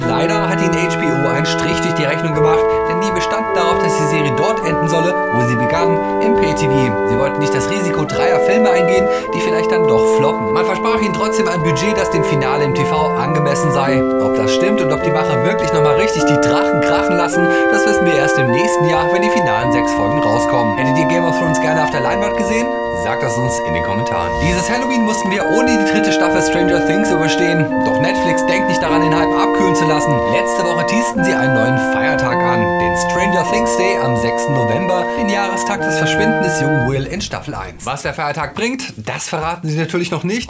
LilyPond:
<<
  \new Staff \with { instrumentName = "trumpet" } { \time 4/4 \tempo 4 = 52 b'2 cis''2 | d''4 b'2 e''4 | c''2.~ c''8 d''8 | e''2 f''4 g''4 |
a''4 ais''4 a''4 ais''4~ | ais''2 g''2 | a''4 ais''2 g''4 | a''4 ais''2 g''4 | }
  \new Staff \with { instrumentName = "horn" } { \time 4/4 gis'2 a'2~ | a'4 g'2 e'4~ | e'2 a'4. b'8 | c''4 cis''4 d''4 c''4~ |
c''4 d''4 dis''4 d''4~ | d''2 ais'2 | c''4 ais'4 d''4 c''4~ | c''4 d''2 ais'4 | }
  \new Staff \with { instrumentName = "trombone" } { \time 4/4 e'1 | d'2. b4 | a2 e'4 f'4 | g'4 a'2 g'4 |
f'1~ | f'2 dis'2~ | dis'4 f'2 e'4 | f'2. dis'4 | }
  \new Staff \with { instrumentName = "tuba" } { \time 4/4 e2 a4 g4 | fis4 g2 gis4 | a2~ a8 g8 f4 | c'4 f8 a8 d'4 e'4 |
f'4 d'4 c'4 ais4~ | ais2 dis'4 d'4 | c'4 d'4 ais4 c'4 | f4 ais2 dis4 | }
>>